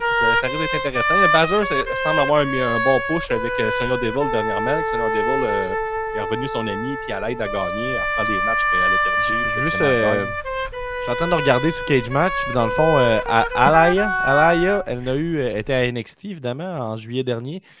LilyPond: \new Staff \with { instrumentName = "oboe" } { \time 4/4 \tempo 4 = 129 ais'4 c''4 d''4 dis''8 cis''8 | c''4 cis''2 b'4~ | b'4 a'2.~ | a'1 |
d''1~ | d''2~ d''8 c''8 b'4~ | b'2 cis''4 b'4~ | b'8 ais'8 b'8 g'8 fis'2 | }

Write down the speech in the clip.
Ça, risque d'être intéressant. Baszler semble avoir mis un bon push avec euh, Sonia Devil dernièrement. Sonia Devil euh, est revenu son ami puis elle aide à gagner, à reprendre des matchs qu'elle a perdus. Juste, euh, je suis en train de regarder ce Cage Match. Dans le fond, Alaya, Alaya, elle n'a eu, était à NXT évidemment en juillet dernier.